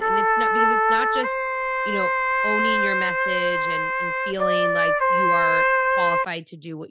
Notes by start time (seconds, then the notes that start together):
0.00 A4
1.23 C5
4.39 D5
5.00 C5